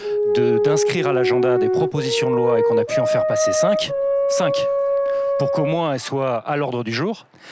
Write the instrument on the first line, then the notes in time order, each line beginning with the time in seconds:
horn
0.00 G#4
0.94 F#4
1.94 A#4
2.87 D#5
3.86 C#5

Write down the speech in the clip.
d'inscrire à l'agenda des propositions de loi et qu'on a pu en faire passer cinq, cinq, pour qu'au moins elles soient à l'ordre du jour,